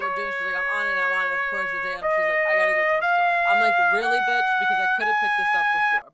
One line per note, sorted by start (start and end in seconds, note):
0.00 2.00 C#5
2.01 3.00 D#5
3.00 4.00 F5
4.01 5.00 F#5
5.00 6.00 G#5